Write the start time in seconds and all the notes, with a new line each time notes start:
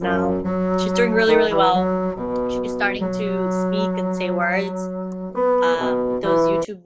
0.00 F#2
0.43 F#3
1.26 D#3
1.49 E3
1.73 F#3
2.15 B2
2.99 F#3
5.34 B3
5.78 B2
6.22 E3